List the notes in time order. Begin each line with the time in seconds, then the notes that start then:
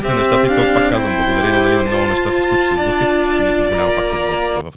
0.00 C4 G4 E5
0.46 D4 F5
0.93 E4 C5 G5
1.39 G4
1.85 F4 A5
2.76 D4 D5
3.72 A#3 A#5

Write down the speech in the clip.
се нещата и то пак казвам, благодарение нали, на много неща, с които се сблъсках и ти си голям фактор в, в